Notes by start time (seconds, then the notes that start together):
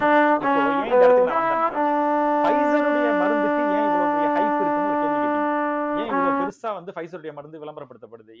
0.00 D4
0.42 C#4
0.90 B3
1.29 E4
1.73 D4
6.09 C#4